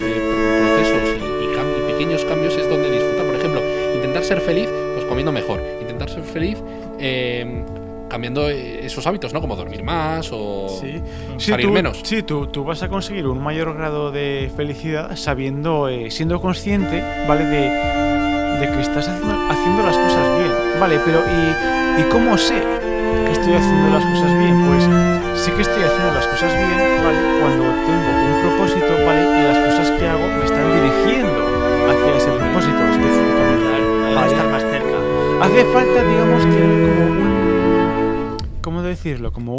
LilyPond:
<<
  \new Staff \with { instrumentName = "violin" } { \time 4/4 \tempo 4 = 50 cis''4 d''2.~ | d''4 e''2.~ | e''1~ | e''2 f''2 |
a''4 g''2 a''4~ | a''4 g''2 a''4 | f''4 e''4 d''4 e''8 d''8 | cis''4 b'2 a'4 | }
  \new Staff \with { instrumentName = "violin" } { \time 4/4 a'1~ | a'1~ | a'1~ | a'1 |
d''2 c''2~ | c''8 d''16 e''16 d''4 c''8 ais'8 a'4~ | a'4. g'8 fis'4 e'4~ | e'4 fis'4 e'2 | }
  \new Staff \with { instrumentName = "viola" } { \time 4/4 e'4 fis'2.~ | fis'4 cis'2.~ | cis'1~ | cis'2 d'2 |
f'2 e'4 f'4~ | f'2 e'2 | d'4 cis'4 d'4 b4 | a4. gis16 fis16 gis4 cis'4 | }
  \new Staff \with { instrumentName = "cello" } { \time 4/4 a4 d2.~ | d4 a2.~ | a1~ | a2 d'2~ |
d'8 c'8 ais4 c'8 ais8 a8 g8 | f4 ais4 c'4 cis'4 | d'4 a4 b4 gis4 | a4 d4 e4 a,4 | }
>>